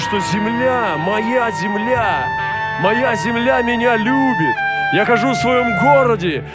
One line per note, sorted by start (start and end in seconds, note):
0.00 2.01 A#5
2.01 3.03 A5
3.03 4.04 A#5
4.05 4.56 A5
4.56 5.05 G5
5.05 6.06 F5